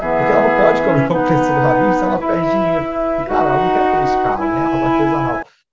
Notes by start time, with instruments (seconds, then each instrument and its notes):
0.00 bassoon E3, clarinet B3, oboe G#4, flute E5
0.83 clarinet C#4
1.09 bassoon B3, clarinet D#4, oboe B4, flute F#5
2.17 clarinet E4, bassoon E4, flute E5
3.26 bassoon D#4, clarinet F#4, flute F#5
4.35 clarinet E4, bassoon E4, flute G#5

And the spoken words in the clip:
porque ela não pode cobrar o preço do Habibs se ela perde dinheiro. E, claro, ela não quer ter escala, né? Algo artesanal.